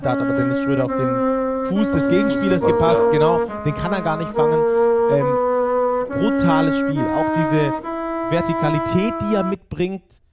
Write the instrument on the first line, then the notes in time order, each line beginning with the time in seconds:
bassoon
0.01 C#4
0.87 C4
1.74 C#4
2.60 A#3
3.47 G#3
4.34 A#3
5.18 B3
6.08 C#4
6.94 D#4
7.82 E4